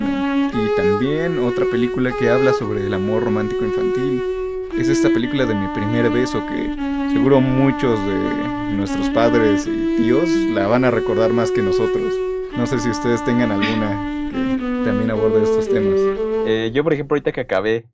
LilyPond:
\new Staff \with { instrumentName = "viola" } { \time 4/4 \tempo 4 = 115 cis'4 gis'4 fis'2 | gis'4 fis'2.~ | fis'4 e'4 d'2~ | d'4 cis'4 d'2~ |
d'4 cis'8 d'4 e'4.~ | e'8 fis'2.~ fis'8 | d'2.~ d'8 c'8 | b4 a4 g4 a4 | }